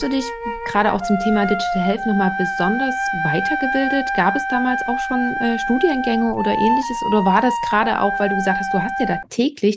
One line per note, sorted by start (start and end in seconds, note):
0.00 0.97 A#4
0.99 1.95 F5
1.95 6.34 G5
6.36 6.82 A5
6.82 7.79 A#5
7.80 9.23 G5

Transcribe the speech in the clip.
du dich gerade auch zum Thema Digital Health nochmal besonders weitergebildet? Gab es damals auch schon äh, Studiengänge oder ähnliches? Oder war das gerade auch, weil du gesagt hast, du hast ja da täglich